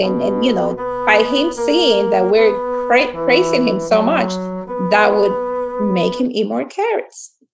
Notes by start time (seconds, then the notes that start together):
0.01 B2
0.77 B3
1.56 A#3
2.36 B3
3.13 E3
3.89 F#3
4.66 B3